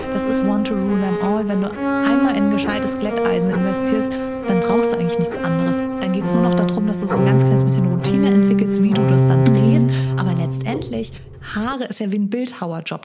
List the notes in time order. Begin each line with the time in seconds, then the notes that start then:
0.00 C4
0.89 G#3
1.75 C#4
2.66 C4
3.08 A#3
3.55 C4
4.43 A#3
5.34 C4
6.21 F3
7.14 C3
8.04 G3
8.93 C3